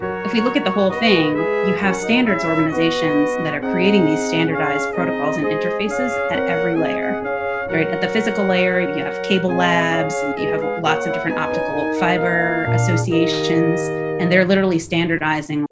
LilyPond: <<
  \new Staff \with { instrumentName = "trumpet" } { \time 4/4 \tempo 4 = 133 cis''2 dis''4 e''4 | fis''4 e''4 dis''2 | fis''2 f''4 dis''4~ | dis''4 f''4 fis''4 gis''8 fis''8 |
f''4 fis''2.~ | fis''4 gis''4 f''4 dis''8 f''8 | fis''4 gis''4. fis''8 f''4~ | f''4 dis''2. | }
  \new Staff \with { instrumentName = "horn" } { \time 4/4 ais'2 b'2 | ais'4 gis'8 ais'8 b'2 | gis'1 | c''4 cis''2 dis''4 |
cis''1~ | cis''4 dis''4 cis''4 b'4 | cis''4 b'4 ais'4. f'8 | ais'8 gis'8 g'2. | }
  \new Staff \with { instrumentName = "trombone" } { \time 4/4 fis'2. gis'4 | cis'8 dis'8 e'4 fis'2 | dis'2 cis'4 dis'4 | gis'2 ais'4 gis'4~ |
gis'4 ais'2.~ | ais'4 gis'2. | fis'8 e'8 dis'2. | d'4 ais2. | }
  \new Staff \with { instrumentName = "tuba" } { \time 4/4 fis2 b8 ais8 gis4 | fis4 cis'4 b2 | c'2 cis'4 c'4 | gis4 cis'4 c'8 ais8 c'4 |
cis'4 fis2.~ | fis4 c'4 cis'4 gis4 | ais4 b8 cis'8 dis'4 ais4 | ais,4 dis2. | }
>>